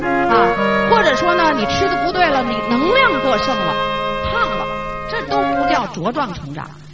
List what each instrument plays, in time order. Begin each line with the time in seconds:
0.00 bassoon C#4, clarinet F4, oboe G#4, flute F5
0.28 bassoon A#3, oboe C#5
0.55 bassoon G3, clarinet A#4, flute D#5
1.06 bassoon G#3, clarinet G#4, oboe C5
1.55 bassoon C#3, oboe C#5, flute F5
2.10 bassoon G#3, oboe C5, flute D#5
5.26 bassoon C#4, oboe C#5, flute F5
5.55 oboe C5